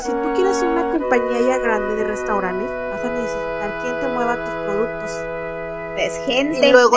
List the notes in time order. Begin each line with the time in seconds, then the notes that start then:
0.00 A#3 C#4 C#5 F#5
0.97 B3 F#4 B4 D#5
1.96 B2
2.44 E5
2.93 E3 G#4